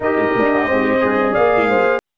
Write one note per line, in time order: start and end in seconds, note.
0.00 0.32 D#4
0.00 1.00 G4
0.00 0.64 A#4
0.00 1.34 D#5
0.38 0.67 D4
0.64 1.34 C4
0.64 1.31 C5
1.00 1.99 G#4
1.31 1.99 A#3
1.31 1.65 D5
1.31 1.99 F5
1.68 1.99 C5